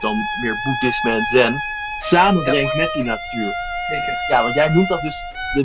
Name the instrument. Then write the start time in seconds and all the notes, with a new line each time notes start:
violin
0.00 G#5
2.02 D#5
3.05 F5
5.34 F#5